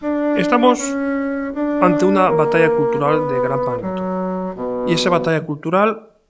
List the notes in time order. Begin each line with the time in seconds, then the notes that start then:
0.01 D4
0.77 C#4
1.54 D4
2.27 A#3
3.02 B3
3.82 F#3
4.55 B2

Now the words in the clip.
Estamos ante una batalla cultural de gran magnitud. Y esa batalla cultural